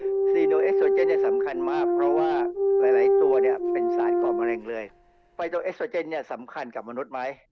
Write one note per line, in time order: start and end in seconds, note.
0.00 1.52 G4
1.52 2.54 F4
2.54 3.58 G4
3.58 4.61 F4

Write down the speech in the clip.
ซีโนเอสโตรเจนเนี่ยสำคัญมาก เพราะว่าหลาย ๆ ตัวเนี่ยเป็นสารก่อมะเร็งเลยไฟโตเอสโตรเจนเนี่ยสำคัญกับมนุษย์ไหม